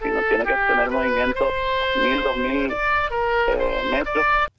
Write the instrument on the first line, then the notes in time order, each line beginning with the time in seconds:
oboe
0.00 A4
0.44 G4
0.90 B4
1.35 C5
2.68 D5
3.10 A#4
3.59 C5
4.05 D5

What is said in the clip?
sino tiene que tener movimiento 1000, 2000 eh, metros